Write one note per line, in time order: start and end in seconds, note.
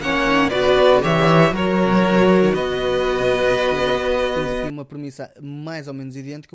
0.00 0.51 A#3
0.00 0.51 C#4
0.00 0.50 C#5
0.00 0.49 F#5
0.49 1.03 B3
0.49 1.01 F#4
0.49 1.01 B4
0.49 1.00 D5
1.01 1.51 E3
1.01 1.51 G4
1.01 1.53 C#5
1.01 1.55 E5
1.51 2.52 F#3
1.51 4.69 F#4
1.51 2.54 A#4
1.51 2.54 C#5
2.54 4.70 B3
2.54 4.70 B4
2.54 4.70 D#5